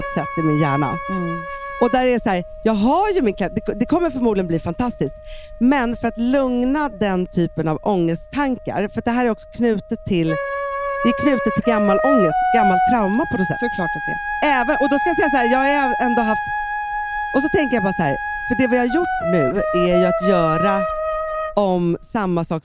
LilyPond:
\new Staff \with { instrumentName = "flute" } { \time 4/4 \tempo 4 = 89 cis''2. dis''4~ | dis''1~ | dis''1~ | dis''2.~ dis''16 cis''8.~ |
cis''4~ cis''16 dis''4 fis''4 gis''8.~ | gis''1~ | gis''1 | fis''8 e''8 dis''8 e''8 dis''2 | }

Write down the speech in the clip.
ett sätt i min hjärna. Mm. Och där är så här, jag har ju min klänning, det, det kommer förmodligen bli fantastiskt, men för att lugna den typen av ångesttankar, för det här är också knutet till det är knutet till gammal ångest, gammal trauma på något sätt. Såklart att det är. Även, och då ska jag säga så här, jag har ändå haft... Och så tänker jag bara så här, för det vi har gjort nu är ju att göra om samma sak